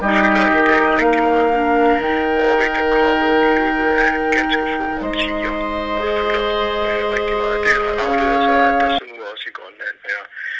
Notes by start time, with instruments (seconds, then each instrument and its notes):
0.00 bassoon G3, clarinet D#4, oboe G4, flute D#5
0.51 bassoon D#3
0.98 bassoon A#3, oboe A#4, flute F5
1.52 clarinet D4
1.98 bassoon D#3, clarinet D#4, flute G5
5.01 bassoon G#3, oboe C5, flute D#5
5.99 clarinet G#4
8.00 bassoon C#4, oboe C#5, flute F5